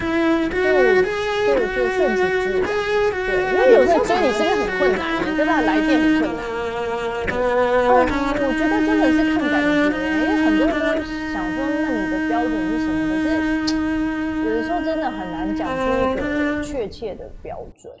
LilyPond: \new Staff \with { instrumentName = "cello" } { \time 4/4 \tempo 4 = 115 e'4 fis'4 gis'4 fis'4~ | fis'4 gis'4 fis'4. gis'16 a'16 | gis'4 fis'8 e'8 dis'2 | ais2 b4. cis'8 |
dis'2 d'4 dis'4~ | dis'8 d'8 dis'2.~ | dis'1~ | dis'2 c'4 d'4 | }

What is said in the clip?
就就就顺其自然，对，因为有时候追你是不是很困难呢、啊？你知道来电很困难，嗯。啊、呃，我觉得真的是看感觉，因为很多人都会想说，那你的标准是什么？可是有的时候真的很难讲出一个确切的标准。